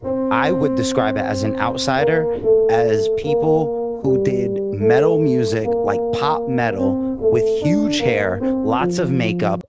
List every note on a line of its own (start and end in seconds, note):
0.03 1.98 C4
1.98 2.38 A#3
2.42 3.22 A3
3.24 4.02 A#3
4.02 4.79 G3
4.79 5.59 A3
5.64 6.78 A#3
6.78 7.18 C4
7.21 7.61 A3
7.61 7.99 D4
7.99 8.39 A#3
8.40 8.79 C4
8.79 9.59 F3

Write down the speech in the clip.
I would describe it as an outsider, as people who did metal music, like pop metal, with huge hair, lots of makeup,